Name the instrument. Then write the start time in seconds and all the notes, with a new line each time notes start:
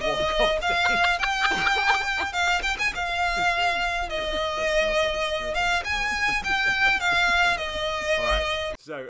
violin
0.00 D#5
0.61 F5
1.18 G5
2.32 F5
2.62 G5
2.78 G#5
2.94 F5
4.09 D#5
5.54 F5
5.84 G#5
6.43 G5
7.00 F5
7.57 D#5